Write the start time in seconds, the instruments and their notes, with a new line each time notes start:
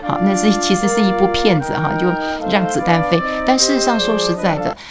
0.00 bassoon D4, oboe D5, flute F5
0.06 horn F4
0.80 bassoon A#3, horn A#4
1.02 horn F4
1.57 horn D#4, bassoon D#4, oboe A#4, flute G5
2.38 bassoon A3, oboe C5, flute F5
2.77 bassoon B3, horn D4, oboe D5
3.16 bassoon C4, horn D#4, flute D#5
3.57 horn G4, oboe C5
3.96 bassoon F3, horn G#4, flute D5
4.35 horn D4, oboe B4, flute D#5
4.55 oboe A4, flute F5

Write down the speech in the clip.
哈，那是 其实是一部片子哈，就让子弹飞。但事实上说实在的，